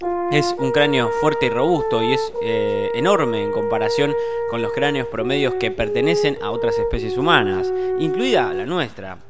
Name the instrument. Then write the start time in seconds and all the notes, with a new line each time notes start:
horn
0.01 F4
0.57 A#4
1.72 A4
2.33 A#4
5.17 F#4
5.77 G#4
6.36 A#4
6.94 F#4